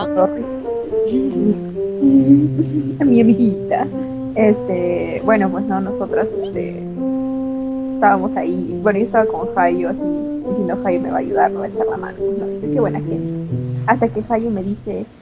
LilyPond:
\new Staff \with { instrumentName = "tuba" } { \time 4/4 \tempo 4 = 138 d'4 c'8 ais8 a8 g8 f4 | g4 c2 g4~ | g4 c'4 b2 | c'4. b8 a8 g8 f4 |
c'1 | f8 g8 a8 ais8 c'4 d'4 | b4 c'4 g4 a8 fis8 | g4 d4 e4 b,4 | }